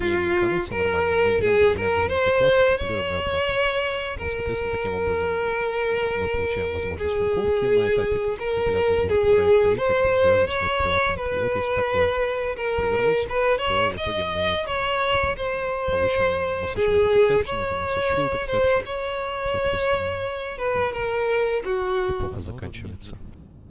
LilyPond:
\new Staff \with { instrumentName = "violin" } { \time 4/4 \tempo 4 = 86 f'4 ais'4 gis'8 ais'8 c''4 | cis''2 ais'2~ | ais'2 gis'2 | ais'4 gis'4 c''4 cis''4 |
b'2 ais'4 b'8 cis''8 | dis''4 cis''4 c''2 | gis'4 cis''4. c''8 cis''4~ | cis''4. b'8 ais'4 fis'4 | }